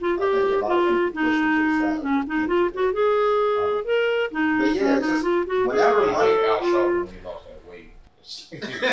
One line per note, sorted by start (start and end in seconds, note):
0.00 0.18 F4
0.18 0.63 G4
0.66 1.12 F4
1.13 2.00 D#4
2.00 2.23 C#4
2.27 2.47 D#4
2.47 2.70 F4
2.74 2.93 F#4
2.93 3.84 G#4
3.85 4.30 A#4
4.31 4.77 D#4
4.77 4.99 C#4
4.99 5.22 D#4
5.22 5.45 F4
5.46 5.69 F#4
5.69 6.15 G#4
6.15 6.59 A4
6.59 7.05 F4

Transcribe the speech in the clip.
I think a lot of people pushed him to the side when it came to that. Um, but yeah, just whenever I money. think Al Sharpton when he lost that weight. It's-